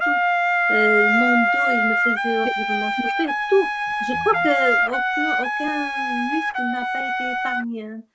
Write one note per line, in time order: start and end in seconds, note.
0.00 2.16 F5
2.16 3.25 G5
3.26 4.33 G#5
4.33 4.88 F5
4.92 5.43 F#5
5.43 6.52 G#5
6.54 7.63 F#5